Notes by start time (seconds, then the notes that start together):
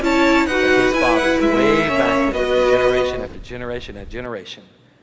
0.00 C#4 E4 C#5 A5
0.46 D#4 F#4 B4 F#5
0.92 E4 G#5
1.15 F#5
1.40 G#3 E5
1.87 A#3 C#4 C#5
2.32 B3 F#4 B4 D#5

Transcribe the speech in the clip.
that his fathers, way back there, from generation after generation after generation,